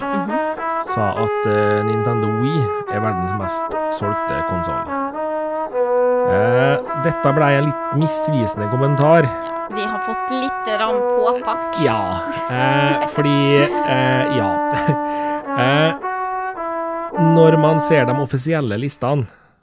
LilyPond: \new Staff \with { instrumentName = "trombone" } { \time 4/4 \tempo 4 = 105 cis'8 dis'8 e'8 fis'8 gis'2~ | gis'4 fis'4 e'8 dis'8 e'4~ | e'8 cis'8 dis'4 b2 | e'2 dis'4 e'4~ |
e'4 fis'2 b4 | e'2 d'4 e'4 | d'2. cis'4 | fis'4 e'4 d'2 | }